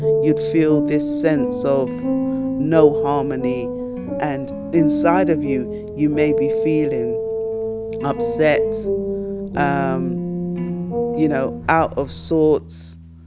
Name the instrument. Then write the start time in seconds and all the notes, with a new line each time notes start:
tuba
0.00 A3
0.67 D4
1.35 B3
2.02 C4
2.72 A3
3.38 B3
4.07 C#4
4.74 D4
5.43 G#3
6.12 A3
8.16 A#3
8.50 A3
8.83 G3
9.54 F3
10.90 A#3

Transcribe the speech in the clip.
You'd feel this sense of no harmony, and inside of you, you may be feeling upset, um, you know, out of sorts,